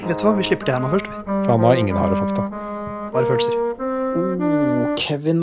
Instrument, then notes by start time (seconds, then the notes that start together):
bassoon
0.01 G#2
0.61 G#3
1.26 G3
1.56 F3
1.88 G3
2.50 G#3
3.12 A#3
3.78 C4
4.38 D4